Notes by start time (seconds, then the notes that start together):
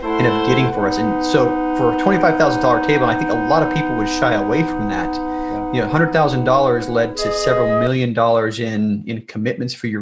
0.00 A3 E4 C5 F#5
0.71 B3 D#4 B4
7.15 G#4 D#5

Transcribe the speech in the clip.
end up getting for us? And so for a twenty five thousand dollar table, I think a lot of people would shy away from that. Yeah. You know, hundred thousand dollars led to several million dollars in in commitments for your